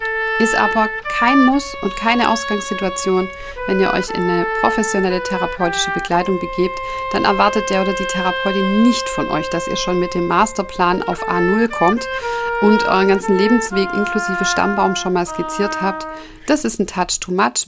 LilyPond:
\new Staff \with { instrumentName = "oboe" } { \time 4/4 \tempo 4 = 118 a'2 d''4 cis''4~ | cis''2. b'4 | a'2 b'4 g'4 | c''1~ |
c''1~ | c''4. ais'8 a'4 d''8 c''8 | ais'2 a'4 f'4~ | f'2 dis'2 | }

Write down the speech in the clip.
Ist aber kein Muss und keine Ausgangssituation, wenn ihr euch in eine professionelle therapeutische Begleitung begebt, dann erwartet der oder die Therapeutin nicht von euch, dass ihr schon mit dem Masterplan auf A0 kommt und euren ganzen Lebensweg inklusive Stammbaum schon mal skizziert habt. Das ist ein Touch too much.